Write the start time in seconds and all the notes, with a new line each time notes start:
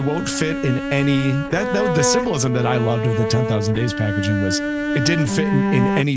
0.00 C#4
1.54 B3
2.24 A3
3.78 D4
5.27 G3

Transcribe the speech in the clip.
won't fit in any, that, that the symbolism that I loved of the 10,000 Days packaging was it didn't fit in, in any